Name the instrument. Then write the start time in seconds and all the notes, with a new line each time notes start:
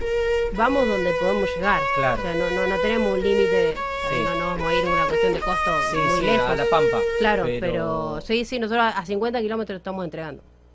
viola
0.00 A#4
0.55 B4
1.63 C#5
2.15 B4
3.20 A#4
3.75 C#5
4.58 B4
4.86 C#5
5.09 A#4
5.41 D#5
5.94 C#5
6.21 B4
6.47 A#4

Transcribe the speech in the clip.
vamos donde podemos llegar. Claro. O sea, no, no, no tenemos un límite no, no vamos a ir una cuestión de costo muy lejos. a la Pampa. Claro, pero... sí, sí, nosotros a 50 kilómetros estamos entregando.